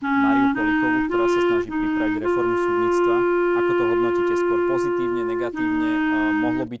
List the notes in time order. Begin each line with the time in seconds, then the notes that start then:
0.02 C#4
0.54 D#4
1.09 F4
1.67 D#4
2.21 F4
5.53 D#4